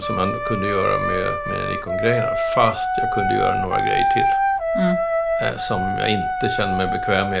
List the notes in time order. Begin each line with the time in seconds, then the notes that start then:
0.00 D5
1.85 E5
2.73 F#5
3.69 G5
4.59 E5
5.54 F#5